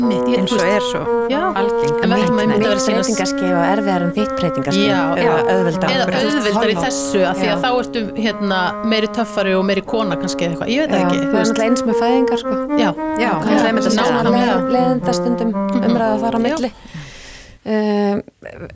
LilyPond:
\new Staff \with { instrumentName = "bassoon" } { \time 4/4 \tempo 4 = 116 b,4 b4 ais8 gis8 ais4 | b4 c'4 cis'2 | c'4 cis'4 ais4 fis4 | gis4 cis2. |
gis2. cis4~ | cis4 cis'4. c'8 ais4 | c'8 d'8 dis'4 d'8 c'8 b8 g8 | c'4 f4 g4 c4 | }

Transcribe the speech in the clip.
eins og er svo Já. algeng. Að- Mitt breytingaskeið og erfiðar en þitt breytingaskeið. Já, eða já. auðveldar. eða auðvildar í þessu að því að þá ertu hérna, meiri töffari og meiri kona kannski eða eitthvað, ég veit ekki það er náttúrulega eins með fæðingar, sko. já, að leðenda stundum umræða að fara á Já. Milli. Um,